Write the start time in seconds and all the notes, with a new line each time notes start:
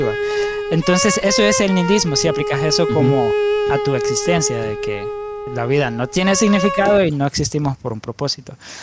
0.00 G#4
0.81 C#5
1.23 C5
1.65 A#4
2.05 G#4
6.18 C#5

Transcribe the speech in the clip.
¿va? Entonces eso es el nihilismo, si aplicas eso como a tu existencia, de que la vida no tiene significado y no existimos por un propósito.